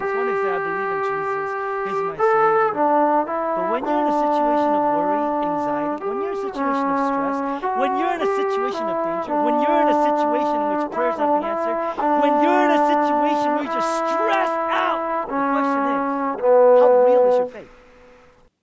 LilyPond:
\new Staff \with { instrumentName = "trombone" } { \time 4/4 \tempo 4 = 110 g'1 | a'4 d'4 e'4 d'4~ | d'2. g'4 | cis'2 fis'4 g'4 |
e'4 d'2. | e'8 d'8 e'4 d'2~ | d'4 e'2. | cis'2 b2 | }